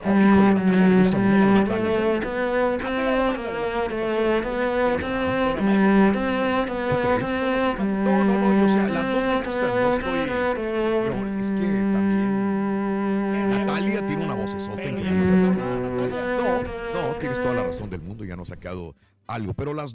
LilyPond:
\new Staff \with { instrumentName = "cello" } { \time 4/4 \tempo 4 = 108 g4 fis4 g4 a4 | b4 c'4 ais4 a4 | b4 c'4 g4 c'4 | b4 c'4 g2 |
c'4 b4 c'8 b8 a4 | g1~ | g2. fis4 | b,4 b4 ais4 b4 | }